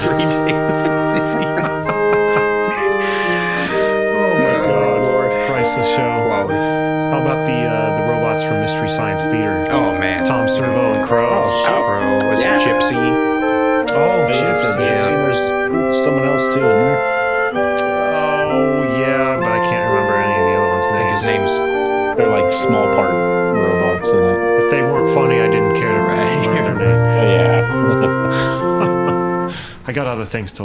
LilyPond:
<<
  \new Staff \with { instrumentName = "trumpet" } { \time 4/4 \tempo 4 = 65 ais'2 c''4 d''4 | dis''4 f''2 g''4~ | g''2.~ g''8 gis''8 | ais''4 gis''4 g''4 f''4 |
g''4 e''4 f''4 g''4 | e''4 a''2 g''4 | f''4. dis''8 d''4 c''4~ | c''4 ais'2 a'4 | }
  \new Staff \with { instrumentName = "horn" } { \time 4/4 g'2 gis'2 | ais'4 c''4 ais'2~ | ais'2. c''4 | d''4 c''4 ais'8 c''8 d''4~ |
d''4 c''2 d''4 | c''2. g'4 | c''8 ais'8 a'4 f'4 g'4 | f'8 dis'8 d'4 g'8 e'8 f'4 | }
  \new Staff \with { instrumentName = "trombone" } { \time 4/4 dis'2. f'4 | dis'2 d'4 dis'4~ | dis'1 | f'4 dis'8 f'8 g'8 a'8 ais'8 gis'8 |
g'2 a'4 g'4~ | g'4 f'2 e'8 d'8 | c'2 ais2 | a4 ais4 c'2 | }
  \new Staff \with { instrumentName = "tuba" } { \time 4/4 dis2 gis4 g8 f8 | g4 gis4 ais4 dis4~ | dis2 dis'8 d'8 c'4 | ais4 c'8 d'8 dis'4 ais4 |
b4 c'4 a4 b4 | c'4 f8 g8 a4 ais4 | a8 g8 f4 ais4 e4 | f4 ais,4 c4 f4 | }
>>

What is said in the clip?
three days since he's eaten Oh my god, Lord. priceless show. quality. How about the uh, the robots from Mystery Science Theater? Oh man, Tom Servo and Crow. Oh, shit. Bro, was Yeah. it Gypsy? Oh, Oh, yeah, Gypsy. yeah. And there's ooh, there's someone else too in there. Oh yeah, but I can't remember any of the other ones' I think names. his name's They're like small part robots in it. If they weren't funny, I didn't care to Right. learn their name. Oh yeah, I got other things to